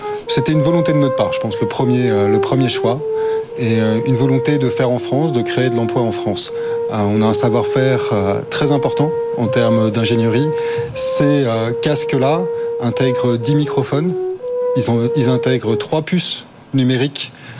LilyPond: \new Staff \with { instrumentName = "horn" } { \time 4/4 \tempo 4 = 121 gis'8 ais'8 c''2 ais'8 gis'8 | g'4 f'8 g'8 a'4 ais'4~ | ais'2 f'2~ | f'4 ais'4 gis'2~ |
gis'4 ais'2 c''4 | ais'2 c''4 ais'4~ | ais'2 b'4 ais'8 gis'8 | fis'4 b'4 ais'4. gis'8 | }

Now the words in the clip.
C'était une volonté de notre part, je pense, le premier euh, le premier choix et euh, une volonté de faire en France, de créer de l'emploi en France. Euh, on a un savoir-faire euh, très important en termes d'ingénierie. Ces casques-là intègrent 10 microphones, ils, intègrent trois puces numériques